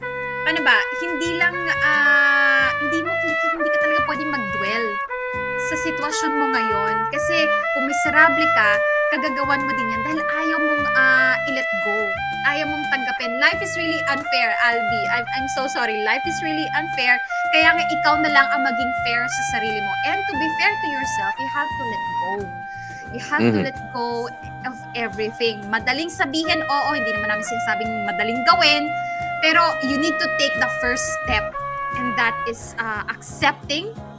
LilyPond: \new Staff \with { instrumentName = "trumpet" } { \time 4/4 \tempo 4 = 59 b'4. cis''8 d''4 e''8 d''8 | cis''4 b'4 a'4 d''8 e''16 f''16 | e''8 d''8 c''4 d''4 e''4 | g''4 e''4 f''4 g''4~ |
g''4 f''2 g''4 | a''4 ais''4 g''2~ | g''2 dis''4 f''4~ | f''4 dis''2 cis''4 | }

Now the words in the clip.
paano ba? Hindi lang ah, hindi mo hindi, ka- hindi ka talaga pwedeng mag-dwell sa sitwasyon mo ngayon kasi kung miserable ka, kagagawan mo din yan dahil ayaw mong ah, i-let go. Ayaw mong tanggapin. Life is really unfair, Albi. I'm, I'm so sorry. Life is really unfair. Kaya nga ikaw na lang ang maging fair sa sarili mo. And to be fair to yourself, you have to let go. You have to Mhm. let go of everything. Madaling sabihin, oo, hindi naman namin sinasabing madaling gawin. Pero you need to take the first step. And that is uh, accepting